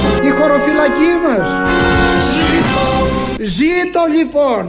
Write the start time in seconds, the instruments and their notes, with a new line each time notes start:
0.00 bassoon F3, clarinet G#4, oboe G#4, flute C#5
0.68 bassoon C#3, clarinet F4
1.35 bassoon F#3, clarinet C#4, oboe F#4, flute A#4